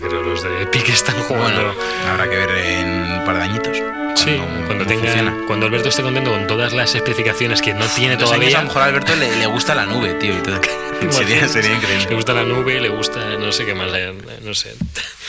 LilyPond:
<<
  \new Staff \with { instrumentName = "trumpet" } { \time 4/4 \tempo 4 = 137 cis''2 d''4 e''4 | fis''4 d''4 e''4 fis''4 | e''4 fis''4 e''8 d''8 cis''4~ | cis''4 d''4 e''4 d''4~ |
d''4 fis''2. | e''2 d''8 e''4. | d''2 a'4 b'4 | cis''4 d''2. | }
  \new Staff \with { instrumentName = "trumpet" } { \time 4/4 gis'4 fis'4 b'4 ais'8 b'8 | cis''4 b'4 a'2~ | a'2 b'4 a'4~ | a'1~ |
a'2. b'4~ | b'4 a'4. b'8 a'8 g'8 | fis'2~ fis'8 e'8 d'4 | e'4 fis'2. | }
  \new Staff \with { instrumentName = "viola" } { \time 4/4 f'4 fis'2 g'4 | fis'2 e'4 d'4 | a4 d'4 b4 e'4~ | e'4 a8 d'4 cis'8 a4~ |
a4 d'2.~ | d'4 cis'4 d'4. cis'8 | d'2~ d'8 c'8 b8 a8 | g4 a2. | }
  \new Staff \with { instrumentName = "bassoon" } { \time 4/4 b4. ais8 gis8 d'8 cis'8 b8 | ais8 fis8 b4 cis'4 d'4 | cis'4 d'4 gis4 a4~ | a8 g8 fis8 d8 a4 d4~ |
d4 d'4. cis'8 b8 a8 | g2 fis8 g8 a4 | d2. g8 fis8 | e4 d2. | }
>>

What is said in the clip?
creo. Los de Epic están jugando. Bueno, habrá que ver en un par de añitos. sí, cuando- cuando cómo tengan, funciona. cuando Alberto esté contento con todas las especificaciones que no tiene Dos años, todavía. a lo mejor a Alberto le, le gusta la nube, tío, y todo. sería, sería Le increíble. gusta la nube, le gusta no sé qué más, eh, no sé.